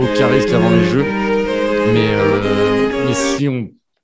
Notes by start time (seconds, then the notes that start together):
0.00 G#3 D#4 G#4 C5
0.47 F3 F4 C#5
0.96 G3 D#4 A#4
1.45 G#3 C5
1.67 G#4
1.93 D#3 A#4
2.17 A#3 G4
2.41 G#3 C4 G#4 D#5
2.90 A#3 C#4 C#5
3.17 G4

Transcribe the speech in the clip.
aucun risque avant les Jeux. Mais, mais si on